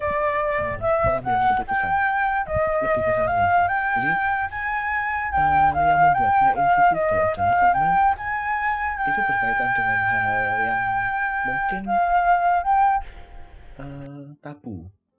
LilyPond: \new Staff \with { instrumentName = "flute" } { \time 4/4 \tempo 4 = 147 d''2 e''4 fis''4 | g''2 dis''2 | f''4 g''2 gis''4~ | gis''4 g''4 f''4 g''4 |
f''4 dis''4 f''4 g''4 | gis''2 g''2~ | g''1~ | g''4 f''2 g''4 | }